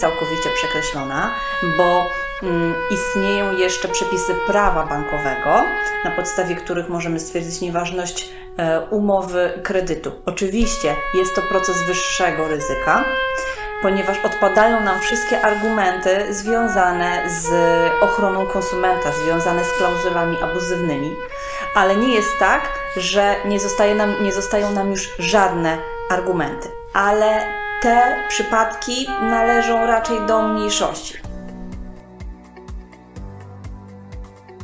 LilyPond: \new Staff \with { instrumentName = "oboe" } { \time 4/4 \tempo 4 = 62 b'4 cis''4. b'4. | ais'4 gis'2 fis'4~ | fis'2. cis''4~ | cis''4 c''4 gis'2~ |
gis'4 fis'8 gis'8 ais'4 b'4~ | b'2 cis''2 | b'2 ais'2 | gis'2 g'4 dis'4 | }